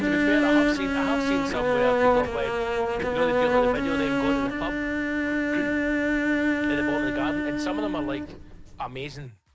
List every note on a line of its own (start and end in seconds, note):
0.00 0.75 D4
0.75 1.50 C#4
1.52 2.24 B3
2.24 2.99 A#3
3.02 3.76 B3
3.76 4.50 C#4
4.50 8.25 D4